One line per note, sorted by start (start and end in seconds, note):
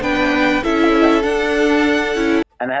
0.00 0.61 B3
0.00 0.62 D4
0.00 0.63 B4
0.00 0.63 G5
0.63 1.23 C#4
0.63 1.22 E4
0.63 2.43 A4
0.63 1.23 E5
1.22 2.14 D4
1.22 2.15 D4
1.22 2.43 F#5
2.15 2.43 C#4
2.15 2.43 E4